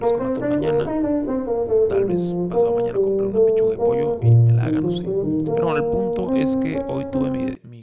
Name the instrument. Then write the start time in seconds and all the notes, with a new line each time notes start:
tuba
0.01 A#3
0.19 C4
0.41 D4
0.62 A#3
0.86 D#4
1.03 D4
1.27 C4
1.46 A#3
1.68 A3
1.90 G3
2.08 F3
2.53 A#3
2.93 G3
3.33 A3
3.79 A#3
4.21 A#2
4.62 D#3
4.82 F3
5.05 G3
5.23 D#3
5.47 A#3
6.27 C4
6.72 C#4
7.12 C4